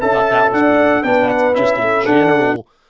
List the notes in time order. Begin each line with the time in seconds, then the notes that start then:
0.00 C#4 A4 E5 A5
0.52 D4 D5 F#5
1.02 B3 D4 B4 G5
1.28 F#5
1.53 C#4 E4 E5
1.81 A4
2.05 D4 F#5